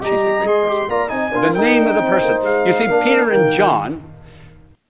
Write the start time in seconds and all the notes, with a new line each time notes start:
0.00 G3 G4 D#5 A#5
0.42 G#3 G#4 C6
0.66 G4
0.88 A#3 F4 D5 A#5
1.08 C4 D#4 D#5 G#5
1.31 D4 F4 A#4
1.53 D#4 G5
1.77 D4
1.98 C4 C5
2.21 A#3
2.42 G#3 F5
2.85 A#3 D4 A#4
3.29 D#3 A#3 G5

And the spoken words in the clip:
She's a great person." The name of the person. You see, Peter and John